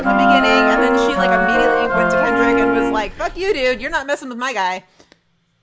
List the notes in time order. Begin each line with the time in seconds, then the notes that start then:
0.00 G3 C4 F4 F5
0.39 A3 D#5
0.74 A#3 C#5
1.14 F#3 A#3 F#4
1.51 D#3 C5
1.88 F3 A3 F4
2.23 A#2 C#4 A#4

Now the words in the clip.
in the beginning, and then she like immediately went to Kendrick and was like, "Fuck you, dude! You're not messing with my guy."